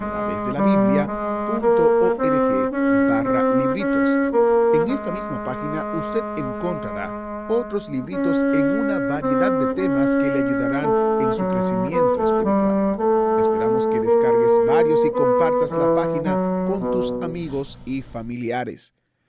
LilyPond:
\new Staff \with { instrumentName = "bassoon" } { \time 4/4 \tempo 4 = 111 gis4 g4 gis4 ais4 | c'4 cis'4 c'4 cis'4 | ais4 gis2.~ | gis2. cis'4~ |
cis'4 c'4 cis'2 | a4 fis4 b8 a8 g4 | a2 ais2 | b4 e4 fis4 b,4 | }